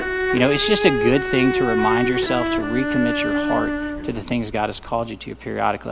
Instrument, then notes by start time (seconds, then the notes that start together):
cello
0.00 F#4
0.38 G#4
1.12 F#4
2.25 E4
2.60 D4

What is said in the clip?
You know, it's just a good thing to remind yourself to recommit your heart to the things God has called you to periodically.